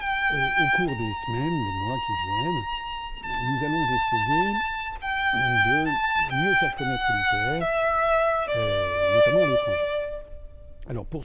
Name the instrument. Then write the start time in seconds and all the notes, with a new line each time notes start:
violin
0.00 G5
0.87 A#5
3.22 A5
5.01 G5
5.85 A5
6.30 G5
6.77 F#5
7.60 E5
8.47 D5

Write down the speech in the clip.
euh, au cours des semaines, des mois qui viennent, nous allons essayer de mieux faire connaître l'UPR, euh, notamment à l'étranger. Alors pour